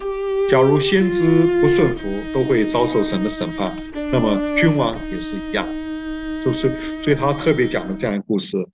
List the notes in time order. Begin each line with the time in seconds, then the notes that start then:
0.00 G4
0.98 F4
1.95 D#4
3.93 D4
4.94 D#4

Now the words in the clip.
假如先知不顺服，都会遭受神的审判。那么君王也是一样，是不是？所以他特别讲的这样一个故事，